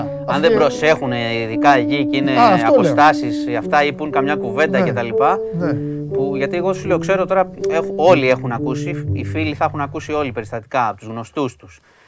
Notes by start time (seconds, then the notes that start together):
0.00 C#4
0.52 B3
1.01 C#4
1.51 D4
3.62 F#3
4.10 G3
5.09 A3
5.59 D3
6.09 G3
6.56 F#3
6.85 E3
7.08 F#3
7.59 G3
8.06 C3
8.55 D3
9.05 G2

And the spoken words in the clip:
αν Αυτή- δεν προσέχουν ειδικά εκεί και είναι Α, αυτό λέω. αποστάσεις αυτά ή πουν καμιά κουβέντα Ναι. κτλ. Ναι. Που, γιατί εγώ σου λέω, ξέρω τώρα, έχ- όλοι έχουν ακούσει, οι φίλοι θα έχουν ακούσει όλοι περιστατικά από τους γνωστούς τους.